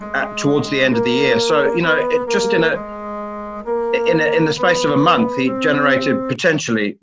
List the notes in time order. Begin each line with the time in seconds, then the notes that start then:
0.00 G#3
0.92 A#3
1.81 B3
2.26 A#3
2.73 G#3
3.64 A#3
4.55 B3
5.45 C4